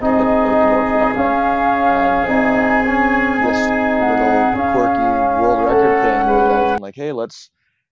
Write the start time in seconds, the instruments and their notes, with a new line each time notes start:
0.00 tuba C4, trombone D#4, oboe G#4, flute D#5
1.14 trombone C#4, tuba C#4, flute F5
2.26 tuba C4, trombone D#4, flute G#5
2.86 trombone C#4
3.40 trombone D#4
3.99 flute F#5
4.53 trombone C#4, tuba C#4, flute F5
5.67 tuba A3, oboe A4, flute F#5
6.25 tuba G#3, oboe B4